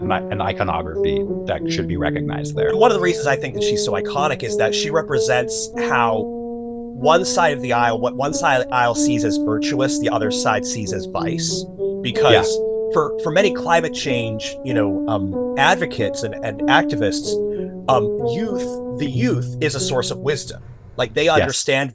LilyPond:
\new Staff \with { instrumentName = "tuba" } { \time 4/4 \tempo 4 = 94 fis4. g8 fis8 e8 d4 | a4. gis4 fis8 gis4 | a4 ais2 b4~ | b4 cis'4 d'2 |
b4 fis8 e8 fis8 g8 a4~ | a4 b4 cis'4 d'4 | b4 cis'4 d'4 gis8 fis8 | gis8 ais8 b4 b,4 fis4 | }